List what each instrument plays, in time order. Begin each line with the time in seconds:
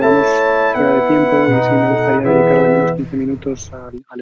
0.00 tuba A3, trombone E4, horn C#5, trumpet A5
0.74 tuba B3, horn B4, trumpet F#5
1.47 tuba B2, trombone D#4
1.87 horn A4
2.20 tuba E3, trombone B3, horn G#4, trumpet E5